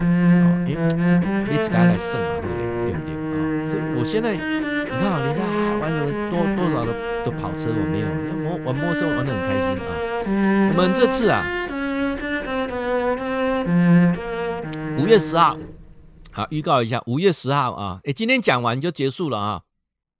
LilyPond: \new Staff \with { instrumentName = "cello" } { \time 4/4 \tempo 4 = 123 f4. e8 f8 g8 a8 f8 | ais4 ais,4 dis2~ | dis4 dis'8 d'8 c'8 ais8 gis4 | ais8 gis8 g8 dis8 ais4 dis4~ |
dis2 d'4 c'4 | ais4 g4 c'4 f'4 | cis'4 d'8 c'8 b4 c'4 | f4 ais4 dis2 | }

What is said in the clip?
哦，诶，买起来来胜嘛，好嘞，对不对啊？所以我现在你看啊，你在、啊、玩什么多多少的的跑车，我没有，因为摩玩摩托车玩得很开心啊。我们这次啊，五月十号，好预告一下，五月十号啊，诶，今天讲完就结束了啊。